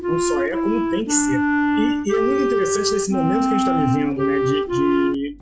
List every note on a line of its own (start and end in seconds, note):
0.00 0.49 F4
0.49 1.01 E4
1.06 2.05 D4
2.05 3.08 G4
3.08 4.11 C4
4.16 4.67 G4
4.67 5.14 F4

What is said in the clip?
Não só é, como tem que ser. E, e, é muito interessante nesse momento que a gente está vivendo, né, de, de,